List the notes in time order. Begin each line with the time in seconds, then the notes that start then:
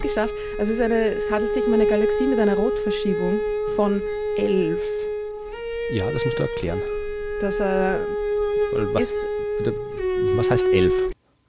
0.00 G#4
5.52 A#4
6.67 G#4
9.97 F#4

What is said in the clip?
geschafft? Also es, ist eine, es handelt sich um eine Galaxie mit einer Rotverschiebung von 11. Ja, das musst du erklären. Das äh, was, ist, was heißt 11?